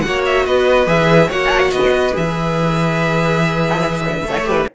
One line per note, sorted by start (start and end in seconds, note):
0.00 0.46 A#3
0.00 0.86 F#4
0.00 0.21 F#5
0.06 0.45 C#5
0.25 0.46 E5
0.45 0.86 B3
0.45 1.27 B4
0.45 0.88 D#5
0.86 1.29 E3
0.86 1.29 G#4
0.86 1.30 E5
1.27 1.71 A#3
1.27 2.12 F#4
1.27 1.69 C#5
1.27 1.71 F#5
1.71 2.14 B3
1.71 4.27 B4
1.71 2.13 D#5
2.12 4.23 E3
2.12 4.23 G#4
2.12 4.68 E5
4.23 4.65 A3
4.23 4.45 A4
4.23 4.47 C#5
4.45 4.66 G4
4.45 4.68 B4